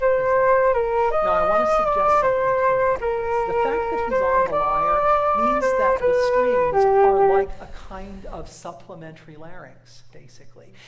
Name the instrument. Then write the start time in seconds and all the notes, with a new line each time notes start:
flute
0.00 C5
0.73 A#4
1.10 D#5
1.85 D5
2.22 C5
3.00 A#4
4.10 C5
4.51 D5
5.61 C5
6.00 B4
6.72 G4